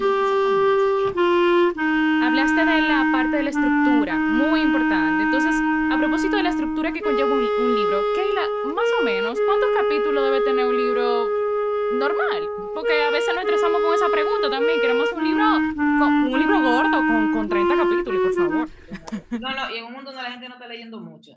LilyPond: \new Staff \with { instrumentName = "clarinet" } { \time 4/4 \tempo 4 = 103 g'2 f'4 dis'4~ | dis'2 d'4 dis'4~ | dis'1 | gis'2. ais'4 |
gis'1~ | gis'2 ais'4 gis'4~ | gis'4 ais'4 dis'4 d'4 | dis'2 f'4 fis'8 f'16 dis'16 | }